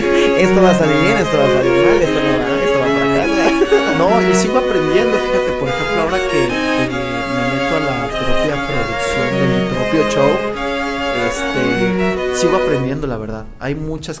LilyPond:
<<
  \new Staff \with { instrumentName = "violin" } { \time 4/4 \tempo 4 = 148 cis''4. dis''8 f''4 dis''4 | cis''4 dis''4 cis''4 e''4 | gis''4 fis''4 e''4 dis''4~ | dis''2 f''4 fis''8 ais''8 |
gis''4 f''2. | dis''4 f''2 dis''4~ | dis''2 f''2 | fis''4. e''8 dis''2 | }
  \new Staff \with { instrumentName = "violin" } { \time 4/4 gis'4 ais'8 c''8 cis''4 c''4 | ais'4 gis'2. | cis''2 ais'4 b'4~ | b'2. cis''4 |
dis''4 cis''2. | dis''4 cis''2. | c''2 cis''2~ | cis''4 ais'4 b'2 | }
  \new Staff \with { instrumentName = "viola" } { \time 4/4 f'4 fis'4 gis'4. fis'8 | f'4 dis'4 cis'2 | e'4 cis'4 fis'2~ | fis'2 gis'4 fis'8 f'8 |
dis'4 gis'2.~ | gis'2 ais'2 | gis'1 | cis'4 fis'2. | }
  \new Staff \with { instrumentName = "cello" } { \time 4/4 cis'4 fis4 cis4 gis4 | ais4 c'4 cis'4 cis4 | cis'4 ais4 fis4 b4~ | b2 ais8 gis8 ais4 |
c'4 cis'2. | c'4 cis'8 c'8 ais8 gis8 fis4 | gis2 cis'4. b8 | ais8 gis8 fis4 b2 | }
>>